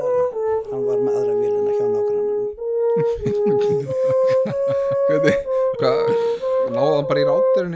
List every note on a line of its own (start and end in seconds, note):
0.00 0.32 B4
0.32 0.64 A4
0.65 2.56 G#4
2.57 3.19 A#4
3.19 3.83 G#4
3.86 4.48 C5
4.48 5.44 C#5
5.44 5.75 C5
5.75 6.39 A#4
6.39 6.69 C5
6.69 7.01 C#5
7.02 7.65 C5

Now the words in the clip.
að hann var með aðra vélina hjá nágrannanum. Hvernig hvað, náðu hann bara í rátirinn